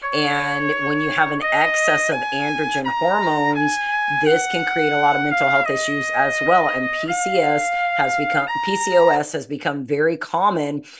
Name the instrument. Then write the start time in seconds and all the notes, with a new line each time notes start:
trumpet
0.02 C#5
1.41 D#5
2.11 G#5
2.84 A#5
3.55 G#5
4.26 F#5
5.31 F5
5.65 D#5
7.08 F5
8.47 A#5